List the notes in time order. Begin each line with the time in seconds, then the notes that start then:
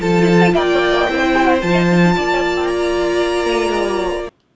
0.00 F3 F4 A4 A5
0.54 A#3 D5 G5
1.08 C4 E4 C5
1.60 F3 F4 A5
2.15 A#3 D5
2.67 A#5